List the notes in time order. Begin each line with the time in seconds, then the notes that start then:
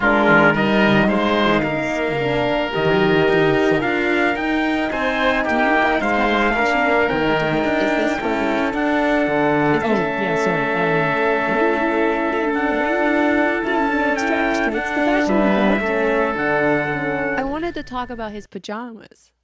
0.00 G#3 D4 F4 A#4
0.53 G3 D#4 A#4 D#5
1.07 G#3 C5 F5
1.62 A#3 A#4
2.19 D4
2.71 D#3 G4 D#5
3.28 D#4
3.80 D4 F4 F5
4.35 D#4 G5
4.91 C4 C5 G#5
5.43 A#3 G4 G5
6.00 G#3 C5 F5
6.53 A#3 D4 A#4
7.09 D#3 D#4 G5
7.64 D4
8.17 C#4 E4 A4
8.71 D4 F#5
9.27 D3
9.80 A3 C#4 E5
12.53 D4 F#5
13.62 C#4 E4 A5
13.91 D4
14.15 E4 G5
14.72 D4 F#5
15.26 G3 B4 E5
15.80 A3 C#4 A4
16.34 D3 D4 F#5
16.91 C#4